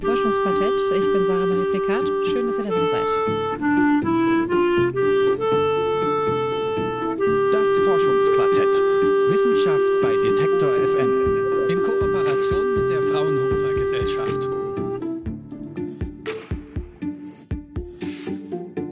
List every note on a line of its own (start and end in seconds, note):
0.02 2.67 G4
2.67 3.57 A4
3.59 4.02 D4
4.02 4.47 E4
4.47 4.92 F4
4.93 5.37 G4
5.37 7.16 A4
7.17 15.01 G4